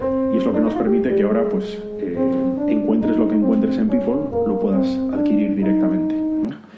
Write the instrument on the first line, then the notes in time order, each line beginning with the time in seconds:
tuba
0.00 C4
0.53 D4
0.65 D#4
0.75 F4
0.85 G4
1.08 G3
1.28 G#3
2.15 C4
2.57 D4
3.01 D#4
3.41 C4
3.88 C#4
4.31 A#3
4.73 C4
5.15 D4
5.61 D#4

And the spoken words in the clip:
y es lo que nos permite que ahora pues eh, encuentres lo que encuentres en People lo puedas adquirir directamente ¿no?